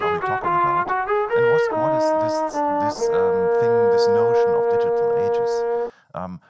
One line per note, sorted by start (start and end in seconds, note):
0.00 0.20 G#4
0.21 0.42 F#4
0.44 0.86 F4
0.88 1.07 F#4
1.07 1.28 G#4
1.29 1.70 A#4
1.70 2.52 D#4
2.52 2.94 D4
2.97 5.90 A#3